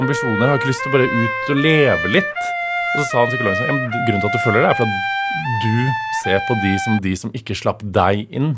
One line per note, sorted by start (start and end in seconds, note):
0.00 0.78 A#4
0.78 1.55 C5
1.55 2.33 D5
2.35 3.10 F5
3.10 3.87 D#5
3.91 4.68 F5
4.68 5.44 G5
5.44 6.22 A5
6.23 6.99 G5